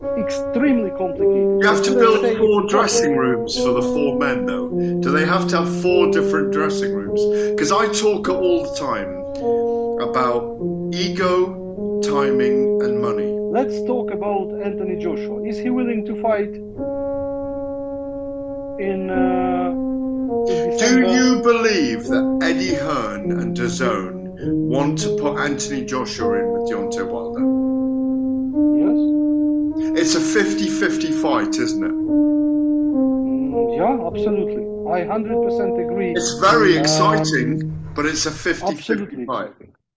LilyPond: \new Staff \with { instrumentName = "tuba" } { \time 4/4 \tempo 4 = 51 cis'4 g4 gis8 ais8 b4 | f4 g4 gis4 cis'4 | ais4 f8 fis8 gis2~ | gis2~ gis16 cis'4.~ cis'16~ |
cis'16 c'4 ais4. c'8 cis'8 f16~ | f16 fis8 dis8 gis4 ais4 c'8.~ | c'16 d'4 dis'2 d'8. | c'8 ais8 gis4 ais4 dis4 | }